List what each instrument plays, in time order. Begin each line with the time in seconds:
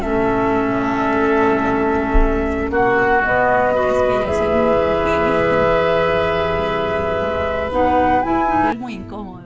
0.00 bassoon A3, clarinet C#4, oboe A4, flute E5
2.70 bassoon A#3, oboe F#4, flute F#5
3.23 clarinet B3, bassoon B3, flute D#5
3.74 clarinet F#4, oboe B4
4.24 bassoon E3, clarinet G#4, flute E5
7.21 bassoon G#3
7.70 bassoon B3, clarinet D#4, flute F#5
8.22 clarinet E4, bassoon E4, flute G#5
8.47 clarinet D#4